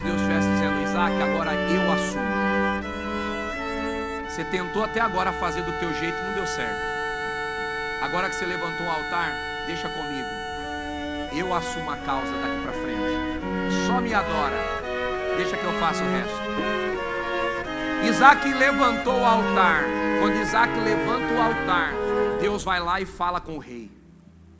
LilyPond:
<<
  \new Staff \with { instrumentName = "violin" } { \time 4/4 \tempo 4 = 85 b'4. c''8 d''4 b'4 | e''2 fis''2~ | fis''1~ | fis''1~ |
fis''1 | e''4 dis''4 e''4 dis''4 | cis''4 dis''4 f''4 dis''8 cis''8 | b'4 ais'2 gis'4 | }
  \new Staff \with { instrumentName = "oboe" } { \time 4/4 g'2 a'4 g'4 | b'4 a'2.~ | a'1~ | a'1 |
b'4 cis''4 b'4 ais'4 | b'8 cis''8 dis''8 cis''4. c''4 | ais'4 gis'2 ais'4 | gis'2 g'4 dis'4 | }
  \new Staff \with { instrumentName = "cello" } { \time 4/4 d'1~ | d'4 cis'4 d'2~ | d'1~ | d'1~ |
d'4 cis'4 dis'4 cis'4 | gis'4 fis'4 gis'4. fis'8 | f'4 dis'4 cis'4 ais4 | dis'4 e'4 dis'8 cis'8 b4 | }
  \new Staff \with { instrumentName = "cello" } { \time 4/4 g,4 g4 fis4 g4 | gis4 a4 d2~ | d1~ | d2. d'4 |
b4 ais4 b4 fis4 | gis8 ais8 b8 ais8 gis8 fis8 gis4 | ais4 c'4 cis'4 g4 | gis4 cis4 dis4 gis4 | }
>>